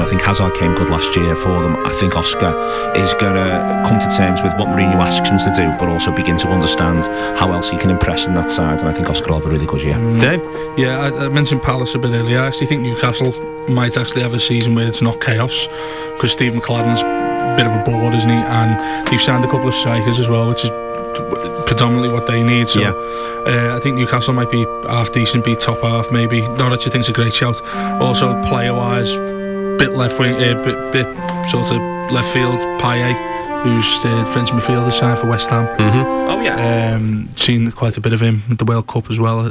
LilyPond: <<
  \new Staff \with { instrumentName = "flute" } { \time 4/4 \tempo 4 = 52 dis''2 f''4 g''4 | gis''4 g''4 f''2 | g''1~ | g''2~ g''8 f''4 g''8~ |
g''8 a''4 ais''2~ ais''8~ | ais''1~ | ais''2. a''4~ | a''2 g''2 | }
  \new Staff \with { instrumentName = "flute" } { \time 4/4 ais'4 c''4 d''4 e''4 | f''4 c''2 ais'4~ | ais'1~ | ais'1~ |
ais'8 c''4 d''2~ d''8~ | d''1~ | d''2 e''4 c''4~ | c''4 d''2 c''8 ais'8 | }
  \new Staff \with { instrumentName = "clarinet" } { \time 4/4 g'4. gis'4 ais'8 ais4 | c'8 d'8 dis'2 d'4 | dis'1~ | dis'2~ dis'8 f'4 dis'8~ |
dis'4. f'2~ f'8~ | f'1 | ais4 g'2 f'4~ | f'2. e'4 | }
  \new Staff \with { instrumentName = "double bass" } { \time 4/4 dis'8 d'8 c'4 ais8 gis8 g4 | f4 c'8 ais8 gis4 ais4 | dis1~ | dis4. dis'4 d'4 dis'8~ |
dis'8 c'4 ais2~ ais8~ | ais1 | g2 c'4 f4 | f'8 e'8 d'8 c'8 ais4 c'4 | }
>>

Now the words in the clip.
I think Hazard came good last year for them. I think Oscar is going to come to terms with what what Mourinho asks him to do, but also begin to understand how else he can impress in that side. And I think Oscar will have a really good year. Dave? Yeah, I, I mentioned Palace a bit earlier. I actually think Newcastle might actually have a season where it's not chaos because Steve McClaren's a bit of a board, isn't he? And they've signed a couple of strikers as well, which is predominantly what they need. So Yeah. uh, I think Newcastle might be half decent, be top half maybe. Norwich I think's a great shout. Also player wise, bit left wing, uh, bit bit sort of left field. Payet, who's the French midfielder, signed for West Ham. Oh yeah. Um, seen quite a bit of him at the World Cup as well.